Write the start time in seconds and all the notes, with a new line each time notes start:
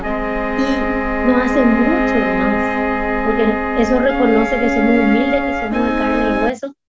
0.00 G#3 C4 G#4 D#5
4.08 C#4 F5
5.70 C4 D#4 G#5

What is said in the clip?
y nos hace mucho más porque eso reconoce que somos humildes, que somos de carne y hueso,